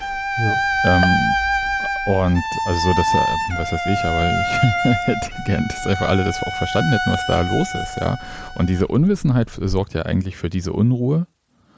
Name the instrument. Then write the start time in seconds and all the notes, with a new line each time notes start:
violin
0.00 G5
2.35 A5
3.50 F5
5.30 F#5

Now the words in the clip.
Ja. Ähm, und also so, dass, äh, was weiß ich, aber ich hätte gern, dass einfach alle das auch verstanden hätten, was da los ist, ja. Und diese Unwissenheit sorgt ja eigentlich für diese Unruhe.